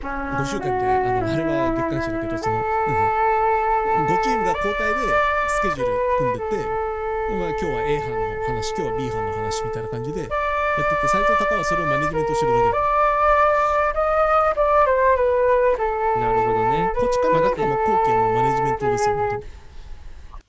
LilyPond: \new Staff \with { instrumentName = "flute" } { \time 4/4 \tempo 4 = 99 cis'4 fis'4 e'2 | a'2.~ a'8 d''8~ | d''4. b'4 a'4.~ | a'1~ |
a'4 d''2. | ais'4 d''2 dis''4 | d''8 c''8 b'4 a'2 | b'4 a'2 gis'4 | }